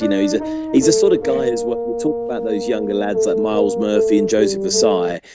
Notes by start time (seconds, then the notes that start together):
0.00 D4
0.39 D#4
0.80 A3
1.21 A#3
3.11 A3
3.52 A#3
3.91 A3
4.36 G3
4.72 A3